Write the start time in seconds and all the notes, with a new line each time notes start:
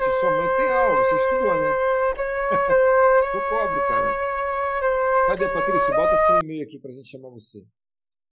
0.00 C5
2.17 C#5
2.69 C5
3.21 C#5
4.81 C5
5.38 C#5
5.91 D#5